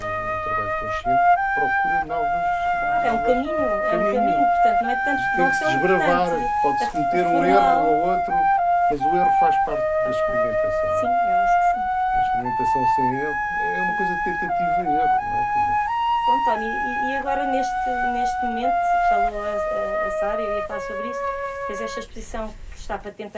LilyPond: \new Staff \with { instrumentName = "flute" } { \time 4/4 \tempo 4 = 87 dis''4. f''8 g''4 f''4~ | f''4 dis''4 f''4 g''4~ | g''4 gis''4 f''2 | g''8 f''8 g''4 dis''2 |
f''4 fis''4 a''4 gis''4~ | gis''4 f''8 fis''8 gis''4 ais''4 | gis''4 fis''2 f''4 | dis''2 cis''2 | }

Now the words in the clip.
um trabalho consciente, procura novas. Claro, é um novas- caminho, é um caminho. caminho, portanto, não é tanto Tem não que se desbravar, pode-se cometer um erro ou outro, mas o erro faz parte da Faz parte. experimentação. Sim, eu acho que sim. A experimentação sem erro é uma coisa de tentativa e erro, não é? Bom, António, e, e agora neste, neste momento, falou a, a, a Sara, eu ia falar sobre isso, fez esta exposição que está patente